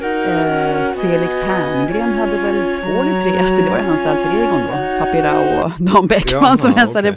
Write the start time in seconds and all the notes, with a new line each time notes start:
0.00 D#4 F#4 A#4 F#5
0.47 C#4
0.94 B3 D#5 G#5
1.88 C#4 F4 C#5
2.82 F#3 F#4 A#5
3.74 C#4 F4 G#5
4.69 D#4 F#4 F#5
5.18 C5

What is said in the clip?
Eh, Felix Herngren hade väl två eller tre gäster, det var ju hans alter egon då, Papi Rao och Dan Bäckman Jaha, som hälsade okej.